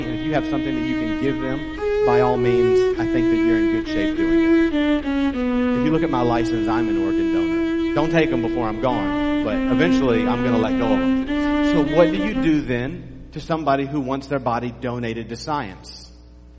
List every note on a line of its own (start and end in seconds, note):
0.00 1.77 D#4
1.77 2.34 G#4
2.34 2.93 F#4
2.96 3.85 E4
3.85 4.15 D#4
4.16 4.71 E4
4.71 5.01 D4
5.03 5.33 C#4
5.33 5.92 B3
5.94 8.89 E4
8.89 9.48 D4
9.49 10.08 C4
10.08 10.65 B3
10.65 11.25 C4
11.27 11.86 D4
11.86 12.16 D#4
12.16 12.31 D4
12.31 12.46 C4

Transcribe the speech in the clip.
And if you have something that you can give them, by all means, I think that you're in good shape doing it. If you look at my license, I'm an organ donor. Don't take them before I'm gone, but eventually I'm going to let go of them. So what do you do then to somebody who wants their body donated to science?